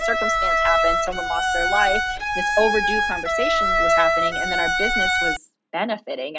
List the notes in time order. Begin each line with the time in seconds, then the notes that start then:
0.00 E5
1.12 F#5
2.19 G#5
3.24 E5
4.31 F#5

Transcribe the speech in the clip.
circumstance happened. Someone lost their life. This overdue conversation was happening, and then our business was benefiting.